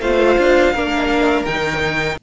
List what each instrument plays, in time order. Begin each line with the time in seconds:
0.00 cello A3, viola F4, violin C5 F5
0.38 cello D4
0.73 cello A#3, viola D4, violin A#4
1.44 cello D#3, viola D#4, violin G5